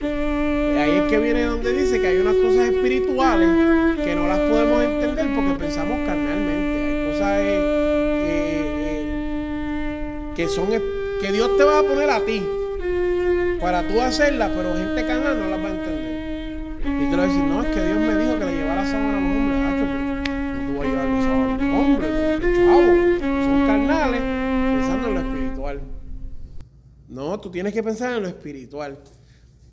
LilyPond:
\new Staff \with { instrumentName = "viola" } { \time 4/4 \tempo 4 = 75 d'2 fis'2 | e'4 d'4. cis'8 d'4~ | d'1~ | d'4 g'2. |
f'4 dis'2.~ | dis'4 cis'4 dis'4 cis'4~ | cis'2 c'4 cis'8 dis'8 | f'4 cis'4 c'2 | }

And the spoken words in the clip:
Pues ahí es que viene donde dice que hay unas cosas espirituales que no las podemos entender porque pensamos carnalmente. Hay cosas eh, eh, eh, que son que Dios te va a poner a ti para tú hacerlas, pero gente carnal no las va a entender. Y te lo decir, no, es que Dios me dijo que le llevara sábana a los hombres. Hacho, pero ¿cómo tú vas a llevarle sábana a los hombres? Qué chavo, pues, son carnales pensando en lo espiritual. No, tú tienes que pensar en lo espiritual.